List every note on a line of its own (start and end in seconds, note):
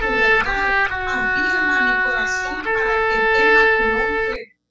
0.00 0.43 A4
0.45 0.88 G4
0.89 2.63 F#4
2.64 4.36 A4